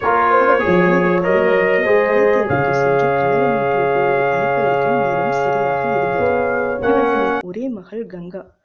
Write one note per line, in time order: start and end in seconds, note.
0.00 0.63 A#3
0.00 0.59 F4
0.00 0.30 A#4
0.00 1.23 C#5
0.30 0.61 C5
0.59 1.21 G#4
0.59 1.83 C#5
0.66 1.26 F3
1.23 1.86 F#3
1.23 1.85 A#4
1.23 2.47 D#5
1.83 2.48 G#3
1.83 6.79 G#4
1.83 2.45 C5
2.45 6.18 C#3
2.45 7.40 C#5
2.45 6.81 F5
6.18 6.80 B3
6.81 7.41 A#3
6.81 7.41 C#4
6.81 7.41 F#5